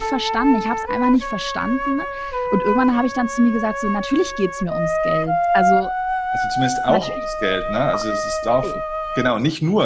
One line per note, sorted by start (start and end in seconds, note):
0.00 0.86 A4
0.86 1.15 B4
1.20 2.32 C#5
2.32 2.90 B4
2.91 4.66 C#5
4.67 5.25 D#5
5.26 5.81 F5
5.81 6.97 F#5
7.00 9.30 D#5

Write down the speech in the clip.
verstanden. Ich habe es einfach nicht verstanden. Und irgendwann habe ich dann zu mir gesagt, so natürlich geht es mir ums Geld. Also, also zumindest auch ums Geld, ne? Also es ist darf, Genau, nicht nur.